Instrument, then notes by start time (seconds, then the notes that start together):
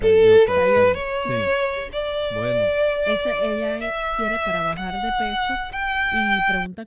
violin
0.02 A4
0.47 B4
0.94 C#5
1.92 D5
3.80 E5
4.76 F#5
5.71 G5